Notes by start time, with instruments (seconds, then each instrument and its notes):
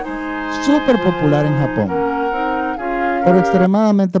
0.00 clarinet D#4, oboe C5, flute G#5
0.07 bassoon G#3
0.95 bassoon F3, clarinet F4
1.41 clarinet D#4
1.84 bassoon A#3, clarinet C#4, oboe A#4, flute F#5
2.30 bassoon C4, clarinet D#4
2.76 bassoon C#4, clarinet F4, oboe G#4, flute F5
3.21 clarinet G4, oboe A#4